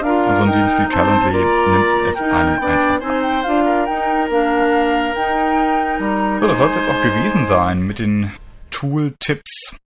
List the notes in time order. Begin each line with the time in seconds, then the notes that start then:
0.00 D4 F4 A#4 F5
0.45 D#4 G5
0.89 C4 C5 A5
1.29 A#3 F4 D5 A#5
2.14 D#4 A#4 G5
2.59 B3 D4 D5
2.99 C4 D#4 C5 G#5
3.22 G5
3.43 D4 F4 F5
3.64 A#4
3.85 D#4 G5
4.29 A#3 D4 F5
5.14 D#4 G5
5.99 G3 A#5
6.39 G#3 C5 G#5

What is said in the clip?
Und so ein Dienst wie Calendly nimmt es einem einfach ab. So, das soll es jetzt auch gewesen sein mit den Tool-Tipps